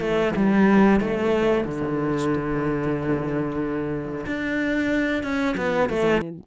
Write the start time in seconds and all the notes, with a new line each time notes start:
0.00 A3
0.36 G3
1.00 A3
1.64 D3
4.26 D4
5.23 C#4
5.57 B3
5.89 A3